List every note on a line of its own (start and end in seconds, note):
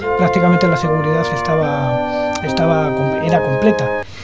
0.00 0.81 A3
0.00 1.61 F4
0.00 0.79 C5
0.00 0.81 F5
0.79 1.58 A#3
0.79 1.60 A#4
0.79 1.62 D5
1.58 2.40 B3
1.58 2.42 D4
1.58 2.42 D5
1.58 3.24 G5
2.42 3.21 C4
2.42 4.03 D#4
2.42 3.23 G4
3.21 4.02 G#3
3.21 4.03 C5
3.27 4.03 G#5